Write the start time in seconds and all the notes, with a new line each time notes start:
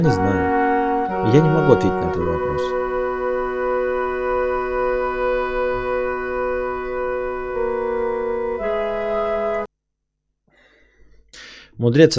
0.00 A#3 C#4 F#4 F#5
1.07 F#3 F#4 A#4
2.14 B3 B4 D#5
7.53 A#3
8.56 G#3 G#4 E5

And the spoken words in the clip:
не знаю. Я не могу ответить на твой вопрос. Мудрец,